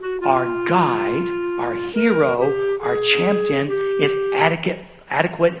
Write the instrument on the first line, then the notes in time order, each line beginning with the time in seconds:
clarinet
0.00 F#4
0.19 F4
1.93 A#4
2.38 G4
2.79 G#4
3.67 G4